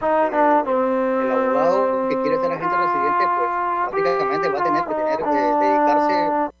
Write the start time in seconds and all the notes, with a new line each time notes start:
0.01 D#4
0.32 D4
0.64 C4
2.60 F4
3.92 G4
4.57 F4
4.87 D#4
5.24 D4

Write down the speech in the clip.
el abogado que quiere ser agente residente, pues prácticamente va a tener que tener, eh, dedicarse